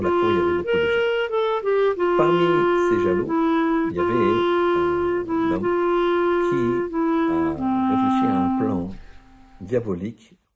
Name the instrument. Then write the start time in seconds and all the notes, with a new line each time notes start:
clarinet
0.00 F4
0.64 A#4
1.29 A4
1.62 G4
1.96 F4
3.25 E4
3.95 F4
5.25 E4
5.60 F4
6.89 E4
7.55 C4